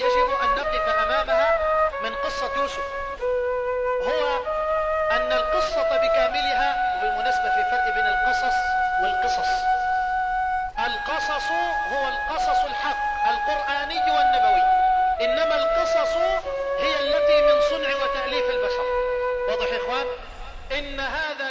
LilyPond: \new Staff \with { instrumentName = "flute" } { \time 4/4 \tempo 4 = 95 b'8 cis''8 dis''4 e''8 dis''8 cis''4~ | cis''4 b'2 dis''4~ | dis''4 e''4 fis''2~ | fis''1~ |
fis''4 gis''2~ gis''8 fis''8 | gis''2 fis''2 | e''2 cis''4 d''4 | cis''4 b'2. | }